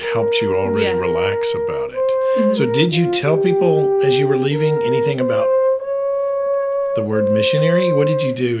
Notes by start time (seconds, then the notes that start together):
0.00 A#4
1.93 C5
2.57 A#4
2.91 F4
3.22 G4
4.51 A#4
5.18 C5
5.79 C#5
7.09 C5